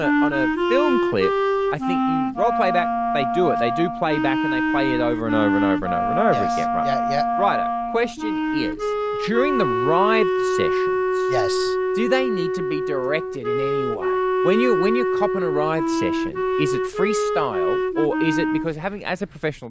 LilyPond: \new Staff \with { instrumentName = "clarinet" } { \time 4/4 \tempo 4 = 103 d'8 dis'8 f'4 g'4 c'4 | ais2. dis'4~ | dis'4 d'4 ais2~ | ais2 dis'4 gis'4 |
fis'1~ | fis'2. gis'4 | fis'2. e'4 | fis'4 gis'4 fis'8. e'16 dis'4 | }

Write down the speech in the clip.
a on a film clip, I think you role play back they do it. They do play back and they play it over and over and over and over and over Yes. again. Right. Yeah, yeah. Righto. Question is during the writhe sessions, Yes. do they need to be directed in any way? When you when you're copping a writhe session, is it freestyle or is it because having as a professional